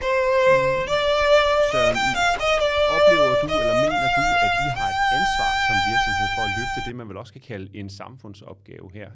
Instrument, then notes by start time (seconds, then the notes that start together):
violin
0.01 C5
0.87 D5
1.71 D#5
1.94 G5
2.15 F5
2.39 D#5
2.59 D5
3.48 D#5
3.90 F5
4.75 G5